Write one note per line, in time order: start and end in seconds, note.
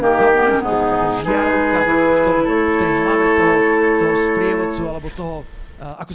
0.00 0.60 D#3
0.00 0.31 A#3
0.00 0.62 G4
0.00 0.63 A#4
0.34 0.47 B3
0.47 0.60 C#4
0.60 1.22 G#2
0.60 1.21 B3
0.60 1.23 D#4
0.60 1.25 G#4
1.22 1.85 G#3
1.22 1.83 D#4
1.22 2.43 G#4
1.22 2.47 B4
1.83 2.46 E3
1.83 4.90 E4
2.43 4.92 A3
2.43 4.88 A4
2.43 4.92 C#5